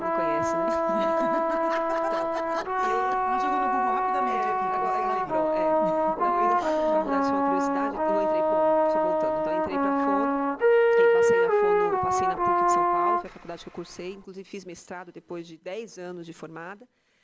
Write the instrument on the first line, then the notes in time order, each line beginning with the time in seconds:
trombone
0.00 E4
2.65 F#4
5.29 D#4
6.19 F4
6.63 D#4
7.05 C#4
7.96 D#4
9.69 C#4
10.60 A#4
11.48 G#4
11.91 F#4
12.36 F4